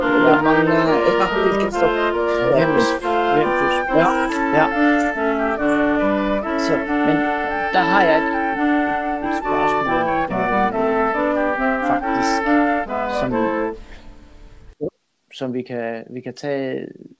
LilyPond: <<
  \new Staff \with { instrumentName = "flute" } { \time 4/4 \tempo 4 = 140 ais'4. c''8 d''4 dis''4 | f''8 dis''8 d''4 c''4 f''4 | g''2 a''4 f''4 | e''4 d''2 e''4 |
fis''4. g''8 a''4. g''8 | fis''4. g''8 a''4 g''4 | fis''4 e''4 d''4 e''8 f''8 | g''4 f''4 e''8 d''8 c''4 | }
  \new Staff \with { instrumentName = "oboe" } { \time 4/4 f'4 g'8 a'8 ais'2 | c''4 ais'4 g'4 c''4 | d''4 c''8 ais'8 a'2~ | a'8 g'8 fis'4 b'4 a'4~ |
a'1~ | a'2 d''4. cis''8 | d''4 a'4. g'4. | a'2 b'4 a'4 | }
  \new Staff \with { instrumentName = "clarinet" } { \time 4/4 d'4 dis'4 f'4 g'4 | f'2 e'4 f'4~ | f'4 e'2 d'4 | cis'4 d'2 e'4 |
d'2 e'2 | d'4. e'8 fis'4 e'4 | a8 b8 c'4 d'4 c'8 d'8 | e'4 d'4 b4 e'4 | }
  \new Staff \with { instrumentName = "bassoon" } { \time 4/4 ais4 dis4 ais4 a8 g8 | a4 ais2 a4 | b4 c'4 cis'4 d'4 | a4 d4 g4 cis'4 |
d'2 cis'2 | d'2 d4 e4 | fis8 g8 a4 b4 c'4 | cis'4 d'4 gis4 a4 | }
>>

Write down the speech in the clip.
Ja. man, eh, ja, hvilken stat Hvem, hvem du... Ja. ja. Så, men der har jeg et, et, et spørgsmål øh, faktisk, som, som vi, kan, vi kan tage